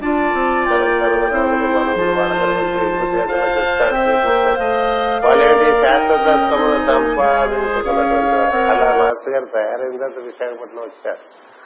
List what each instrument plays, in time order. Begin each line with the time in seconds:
0.00 bassoon D4, clarinet F4, oboe D5, flute A5
0.33 bassoon C4
0.65 bassoon A#3, flute G5
1.30 bassoon C4, clarinet E4, oboe C5
1.95 bassoon F3, clarinet F4, flute A5
3.24 bassoon F4, clarinet C5, oboe F5
3.89 bassoon C4, oboe E5, flute G5
4.25 bassoon A#3
4.55 bassoon A3, oboe D#5, flute F5
5.21 bassoon A#3, clarinet A#4, oboe D5
5.86 bassoon D#4, oboe D#5, flute G5
6.20 bassoon C#4
6.51 bassoon C4, clarinet D#4, flute G#5
6.86 bassoon A#3
7.16 bassoon G#3, clarinet G#4, oboe C#5
7.51 oboe C5
7.84 bassoon C#4, oboe C#5, flute F5
8.49 bassoon C4, clarinet A#4, flute F#5
8.78 bassoon A#3